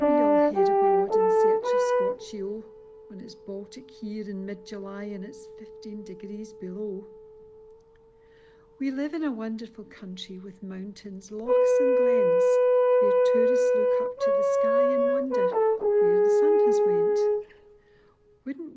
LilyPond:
\new Staff \with { instrumentName = "horn" } { \time 4/4 \tempo 4 = 110 d'4 g'4 a'4 b'4 | a'1~ | a'1~ | a'1~ |
a'1~ | a'4 b'2.~ | b'2 cis''2 | b'8 a'8 gis'2. | }